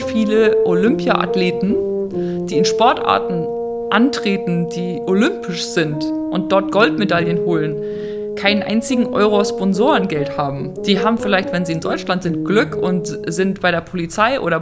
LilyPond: \new Staff \with { instrumentName = "tuba" } { \time 4/4 \tempo 4 = 142 c'4 a4 f4 ais4 | g4 f4 a4 ais4~ | ais1~ | ais2 dis'2 |
dis4 gis2. | cis'4 b4 ais4 gis8 ais8 | cis'4 fis8 gis8 ais8 b8 cis'4 | fis4 dis4 gis2 | }